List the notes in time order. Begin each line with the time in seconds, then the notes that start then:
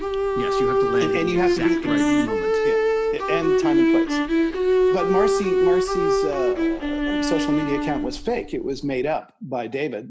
0.00 G4
1.35 F4
1.59 E4
1.84 D4
2.27 A4
3.19 G4
3.41 F#4
3.62 E4
4.07 D4
4.28 E4
4.54 F#4
4.97 G4
5.43 F#4
5.86 G4
6.33 F#4
6.56 E4
6.80 D4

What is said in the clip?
yes you have to land And- in and the you have to be right ex- moment. yeah and time and place but marcy marcy's uh, social media account was fake. It was made up by david.